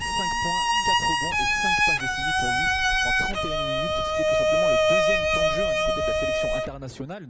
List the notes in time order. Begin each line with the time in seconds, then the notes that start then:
0.00 A#5
1.32 G#5
1.99 F#5
3.34 D#5